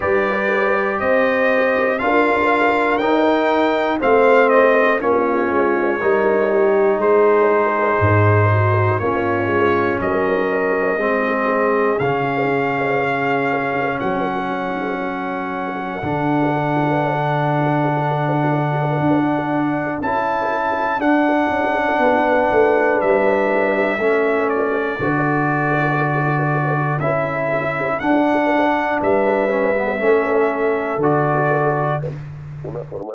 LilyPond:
<<
  \new Staff \with { instrumentName = "trumpet" } { \time 4/4 \tempo 4 = 60 d''4 dis''4 f''4 g''4 | f''8 dis''8 cis''2 c''4~ | c''4 cis''4 dis''2 | f''2 fis''2~ |
fis''1 | a''4 fis''2 e''4~ | e''8 d''2~ d''8 e''4 | fis''4 e''2 d''4 | }
  \new Staff \with { instrumentName = "horn" } { \time 4/4 b'4 c''4 ais'2 | c''4 f'4 ais'8 g'8 gis'4~ | gis'8 fis'8 f'4 ais'4 gis'4~ | gis'2 a'2~ |
a'1~ | a'2 b'2 | a'1~ | a'4 b'4 a'2 | }
  \new Staff \with { instrumentName = "trombone" } { \time 4/4 g'2 f'4 dis'4 | c'4 cis'4 dis'2~ | dis'4 cis'2 c'4 | cis'1 |
d'1 | e'4 d'2. | cis'4 fis'2 e'4 | d'4. cis'16 b16 cis'4 fis'4 | }
  \new Staff \with { instrumentName = "tuba" } { \time 4/4 g4 c'4 d'4 dis'4 | a4 ais8 gis8 g4 gis4 | gis,4 ais8 gis8 fis4 gis4 | cis2 fis2 |
d2. d'4 | cis'4 d'8 cis'8 b8 a8 g4 | a4 d2 cis'4 | d'4 g4 a4 d4 | }
>>